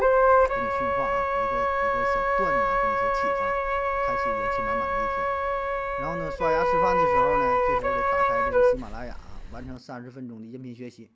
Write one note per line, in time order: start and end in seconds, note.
0.00 0.47 C5
0.49 6.39 C#5
6.39 7.80 B4
7.82 8.51 C#5
8.51 8.75 B4